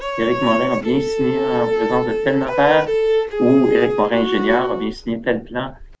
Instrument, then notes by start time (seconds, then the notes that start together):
violin
0.00 C#5
0.84 A4
2.46 B4
2.86 A4
3.31 G#4
4.11 F#4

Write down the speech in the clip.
Éric Morin a bien signé en présence de tel notaire ou Éric Morin, ingénieur, a bien signé tel plan.